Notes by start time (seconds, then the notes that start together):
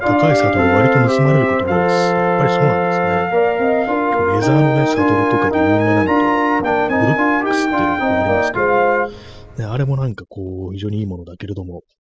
0.00 D4 F4 D5 F5
0.28 G4
0.54 C4 A4 C5
1.07 G4 E5
1.67 F3 A4 F5
3.31 A#3 A#4 D5
3.58 C4 D#5
3.86 D4 F4 A#4
4.11 A#3
4.40 D#4 G5
4.95 D4 F4 G#5
5.50 D#4 G5
5.79 G#5
6.06 D4 F4 A#5
6.61 A#3 D4 G5
6.88 C4 D#4 G#5
7.16 D4 F4
7.41 D#4 G4 G5
7.71 D4 F4
7.98 C4 D#4 D#5
8.25 A#3 D5
8.54 G#3 F4 C5 F5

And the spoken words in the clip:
高いサドル割と盗まれること多いです。やっぱりそうなんですね。結構レザーのね、サドルとかで有名なので、あの、ブルッっていうのがこうありますけども、ね、あれもなんかこう、非常にいいものだけれども、